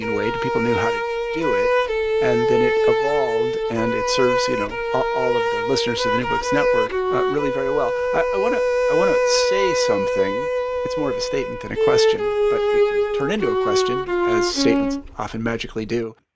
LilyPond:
\new Staff \with { instrumentName = "violin" } { \time 4/4 \tempo 4 = 128 ais'2. b'4 | a'1 | b'2 ais'2~ | ais'8. b'8 ais'8 b'4 fis'4 b'16~ |
b'1~ | b'1~ | b'4 a'4 gis'2~ | gis'8 fis'4. f'4 cis'4 | }